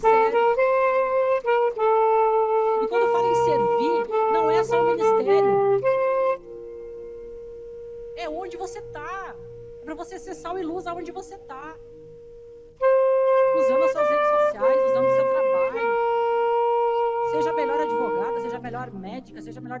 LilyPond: \new Staff \with { instrumentName = "saxophone" } { \time 4/4 \tempo 4 = 103 a'8 ais'8 c''4. ais'8 a'4~ | a'4 ais'2 a'4 | ais'8 a'8 g'4 c''4 ais'4~ | ais'1~ |
ais'1~ | ais'2 c''2 | d''4 c''2 ais'4~ | ais'1 | }